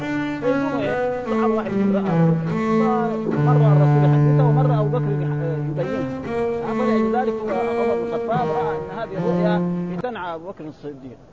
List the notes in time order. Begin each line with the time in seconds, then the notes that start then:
0.00 D4
0.41 C#4
0.84 B3
1.25 A3
1.67 G3
2.07 E3
2.50 A3
3.34 D3
5.82 C4
6.25 A#3
6.66 A3
7.51 A#3
8.34 D#3
9.17 F3